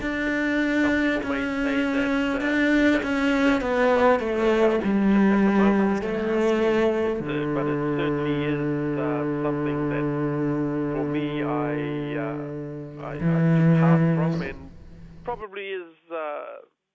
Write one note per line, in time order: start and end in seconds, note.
0.00 1.20 D4
1.23 2.40 C#4
2.40 3.00 D4
3.02 3.61 C#4
3.61 4.19 B3
4.19 4.79 A3
4.83 6.01 G3
6.01 7.19 A3
7.19 13.19 D3
13.20 14.40 E3